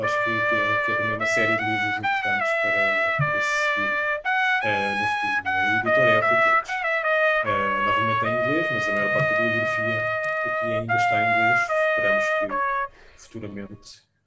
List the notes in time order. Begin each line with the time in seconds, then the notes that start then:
0.02 D5
1.19 E5
1.58 F#5
2.03 G5
2.22 F#5
2.40 E5
3.20 D5
4.24 F#5
4.61 G#5
5.44 F#5
5.85 D#5
6.21 E5
6.68 F#5
6.83 E5
7.03 D#5
7.45 C#5
8.23 D#5
10.88 F5
11.68 D#5
12.49 C#5